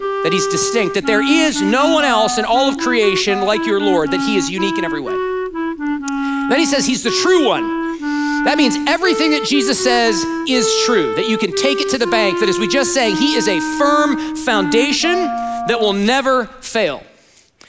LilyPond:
\new Staff \with { instrumentName = "clarinet" } { \time 4/4 \tempo 4 = 120 g'2 cis'4 d'8 cis'8 | b4 cis'8 e'8 fis'8 b8 e'8 d'8 | cis'4 e'4 fis'4 e'8 d'8 | cis'2 fis'4 e'4 |
d'2 a'4 g'8 fis'8 | e'4 a'2 g'4 | f'2 dis'2~ | dis'4 d'4 ais2 | }